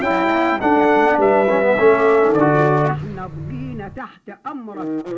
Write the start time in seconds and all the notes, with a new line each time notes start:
0.00 C#4 E4 G5
0.59 D4 A4 F#5
1.17 G3 B4 E5
1.49 C#4
1.62 B3
1.78 A3 C#4 A4
2.33 D3 D5
2.40 F#4